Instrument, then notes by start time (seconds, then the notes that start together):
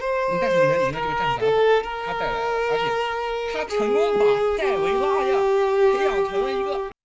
violin
0.00 C5
0.93 A#4
1.39 A4
1.83 A#4
3.69 G#4
4.61 G4